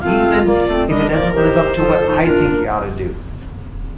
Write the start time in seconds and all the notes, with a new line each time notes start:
0.00 A3 C4 F4 F5
0.45 A#3 D5
0.67 A3 C4
0.87 G3 D4 A#4 D#5
1.10 F3 A#3 D5
1.33 D#3 G4 C5
1.76 F3 F4 A4
2.02 D#4
2.21 A#2 D4 F4 A#4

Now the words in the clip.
even if it doesn't live up to what I think you ought to do."